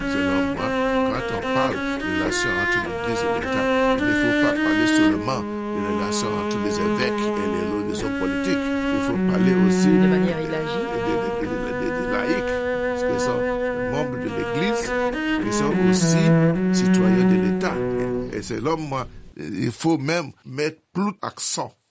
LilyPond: \new Staff \with { instrumentName = "cello" } { \time 4/4 \tempo 4 = 105 cis'4 c'4 ais8 c'8 cis'8 dis'8 | f'4 ais4 c'4 d'4 | dis'4 gis2.~ | gis2 cis'2 |
fis2 ais2 | b1~ | b4 ais4 b8 dis'8 gis8 fis8 | e4 fis2 b,4 | }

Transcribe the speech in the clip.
Selon moi, quand on parle de relations entre l'Église et l'État, il ne faut pas parler seulement de relations entre les évêques et les, les hommes politiques. Il faut parler aussi de manière élargie des laïcs qui sont membres de l'Église, qui sont aussi citoyens de l'État. Et, selon moi, il faut même mettre plus d'accent